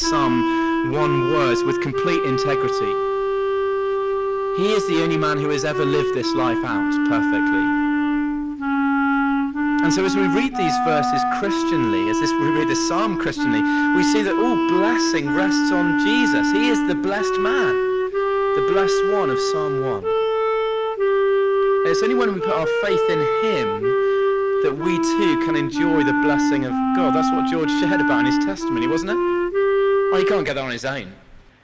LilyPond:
\new Staff \with { instrumentName = "clarinet" } { \time 4/4 \tempo 4 = 63 e'4 f'4 g'2~ | g'2 fis'8 e'8 d'4~ | d'4 cis'4 d'8 cis'8 b4 | e'2 d'4 e'4 |
d'2 fis'4 g'4~ | g'4 a'4 g'4. a'16 ais'16 | a'4 g'4 e'4 d'4 | c'4 d'4 e'8 f'8 g'4 | }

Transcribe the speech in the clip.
Psalm 1 words with complete integrity. He is the only man who has ever lived this life out perfectly. And so, as we read these verses Christianly, as this, we read the psalm Christianly, we see that all blessing rests on Jesus. He is the blessed man, the blessed one of Psalm 1. it's only when we put our faith in Him that we too can enjoy the blessing of God. That's what George shared about in his testimony, wasn't it? Oh, he can't get that on his own.